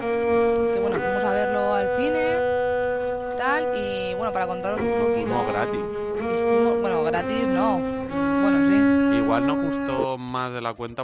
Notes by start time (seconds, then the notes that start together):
0.00 A#3
0.97 B3
4.79 A#3
5.25 G#3
6.20 A#3
7.18 C4
8.09 C#4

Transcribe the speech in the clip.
Que bueno, fuimos a verlo al cine, tal, y bueno, para contaros un Y poquito. fuimos gratis. Y fuimos, bueno, gratis no, mm, bueno, sí, Igual nos gustó más de la cuenta